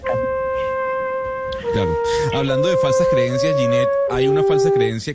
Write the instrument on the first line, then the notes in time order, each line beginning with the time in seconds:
horn
0.02 C5
1.63 A#4
2.47 C5
3.29 C#5
4.08 G4